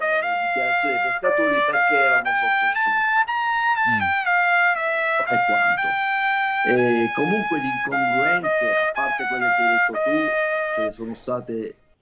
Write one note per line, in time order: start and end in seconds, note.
0.00 0.22 D#5
0.22 1.23 F5
1.23 1.73 D5
1.73 2.23 F5
2.25 2.75 G5
2.75 3.25 A5
3.27 3.76 A#5
3.76 4.00 A5
4.00 4.25 G5
4.25 4.75 F5
4.75 5.26 E5
5.26 5.77 F5
5.77 6.76 G5
6.76 7.90 G#5
7.91 8.41 F5
8.42 8.93 D#5
8.94 9.19 G#5
9.19 9.41 F#5
9.41 9.91 F5
9.93 10.94 D#5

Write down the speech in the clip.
dalle dichiarazioni dei pescatori perché erano sotto shock. Mm. E quanto. E comunque le incongruenze, a parte quelle che hai detto tu, ce ne sono state